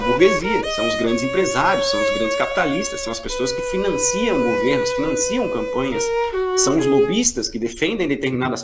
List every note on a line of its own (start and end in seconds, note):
0.00 0.19 B4
0.19 0.41 C#5
0.41 0.63 A#4
0.63 1.06 D#5
1.06 3.25 C#5
3.28 5.90 B4
5.90 6.32 A#4
6.32 6.76 F#4
6.78 7.22 G#4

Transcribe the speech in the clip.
burguesia, são os grandes empresários, são os grandes capitalistas, são as pessoas que financiam governos, financiam campanhas, são os lobistas que defendem determinadas